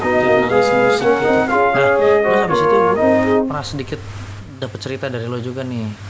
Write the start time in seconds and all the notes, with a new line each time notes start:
0.00 B3 D#4 F#4 D#5
0.26 A#3
0.49 G#3 G#4 B4 F5
0.98 A#3 C#4 A#4 F#5
1.23 C4 D#4
1.48 C#4 F4 G#4 F5
1.72 G#4 C#5
1.98 G#3 D#5
2.23 F#4 C5
2.48 A#3 F4 A#4 C#5
2.95 C4 D#4 D#5
3.23 G#4